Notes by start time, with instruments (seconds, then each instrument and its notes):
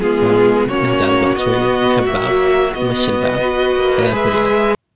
0.00 cello G#3, viola B3, violin F4 G#4
0.68 cello A#3, viola C#4, violin F#4 C#5
1.35 viola B3, cello B3, violin D#5
2.04 viola F#3, cello A#3, violin E5
2.73 cello B3, viola B3, violin D#5
3.39 viola F#4, violin B4
3.76 cello A#3
4.11 cello G#3, viola G#4, violin E5